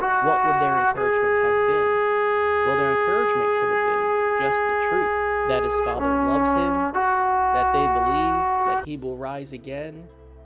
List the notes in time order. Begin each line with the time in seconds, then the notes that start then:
0.00 F#4
0.96 G#4
5.98 C#4
6.94 F#4